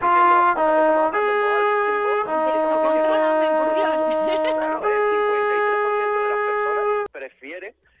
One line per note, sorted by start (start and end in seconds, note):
0.01 0.56 F4
0.56 1.12 D#4
1.12 2.26 G#4
2.26 4.81 D#4
4.83 7.06 G#4